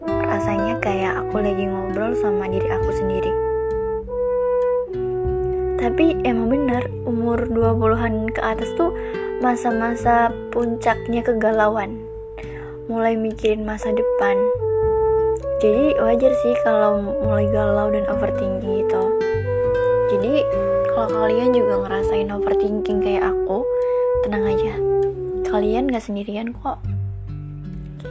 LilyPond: \new Staff \with { instrumentName = "horn" } { \time 4/4 \tempo 4 = 74 e'4 fis'4. gis'8 a'4~ | a'4 b'4 fis'2 | b'8 a'2.~ a'8~ | a'1~ |
a'4 b'4 a'4 cis''4 | d''4 cis''2 a'4 | b'4 cis''4 b'4 a'8 g'8 | fis'4 b'4 a'8 g'8 fis'4 | }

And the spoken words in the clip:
Rasanya kayak aku lagi ngobrol sama diri aku sendiri tapi emang bener umur 20-an ke atas tuh masa-masa puncaknya kegalauan. Mulai mikirin masa depan. Jadi wajar sih kalau mulai galau dan overthinking gitu. Jadi kalau kalian juga ngerasain overthinking kayak aku tenang aja. Kalian gak sendirian kok.